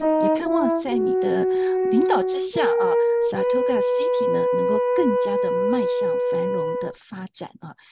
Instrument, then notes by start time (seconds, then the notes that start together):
horn
0.00 D#4
0.44 E4
0.87 F#4
2.54 A#4
3.35 B4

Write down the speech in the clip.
也盼望在你的 领导之下啊，Saratoga City 呢能够更加的迈向繁荣的发展啊！